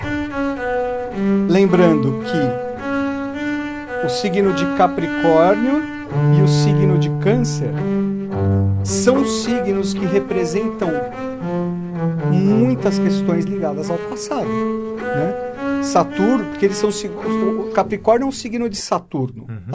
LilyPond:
\new Staff \with { instrumentName = "double bass" } { \time 4/4 \tempo 4 = 108 d'8 cis'8 b4 g4 a4 | b4 cis'4 d'4 b4 | cis'4 d'2 d4~ | d2 g4 g,4 |
g8 a8 b8 g8 c'8 ais8 a8 b8 | c'8 f4 e8 d8 c8 g4~ | g4 gis4 a4 b4 | cis'4 d'4 gis4 a4 | }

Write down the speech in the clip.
Lembrando que o signo de Capricórnio e o signo de Câncer são signos que representam muitas questões ligadas ao passado, né? Saturno, porque eles são o o Capricórnio é um signo de Saturno, Uhum.